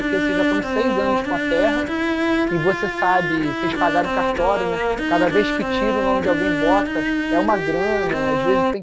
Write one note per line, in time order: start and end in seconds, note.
0.00 0.62 D4
0.62 1.24 C4
1.24 1.87 D4
1.87 2.47 E4
2.47 3.41 F4
3.43 3.75 E4
3.75 4.04 D4
4.04 4.36 C4
4.37 4.98 A#3
4.98 5.29 D#4
5.30 5.61 D4
5.61 6.23 C4
6.24 6.86 D4
6.86 7.48 D#4
7.48 8.11 G4
8.12 8.74 C4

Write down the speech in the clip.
Porque vocês já estão seis anos com a Terra e você sabe, vocês pagaram cartório, né? Cada vez que tira o nome de alguém, bota, é uma grana, às vezes tem